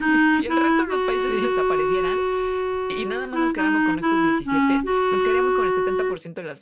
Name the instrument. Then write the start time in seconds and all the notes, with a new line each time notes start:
clarinet
0.00 D#4
0.47 E4
0.86 F#4
3.32 E4
3.54 D#4
3.98 E4
4.43 C#4
4.83 F#4